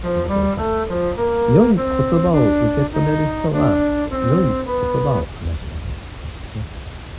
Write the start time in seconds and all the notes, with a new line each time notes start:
0.03 F3
0.28 G3
0.57 A3
0.88 F3
1.16 A#3
1.76 C4
2.32 D4
2.93 D#4
3.51 D4
4.10 C4
4.65 B3